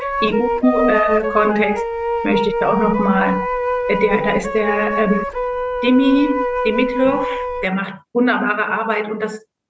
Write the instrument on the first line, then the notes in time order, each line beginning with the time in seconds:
flute
0.00 C#5
0.31 A#4
0.61 D#5
1.22 C#5
1.49 G#4
1.75 A#4
2.93 B4
4.43 C#5
5.33 B4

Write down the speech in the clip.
EU-Kontext möchte ich da auch nochmal, äh, der, da ist der ähm, Demi Dimitrov, der macht wunderbare Arbeit und das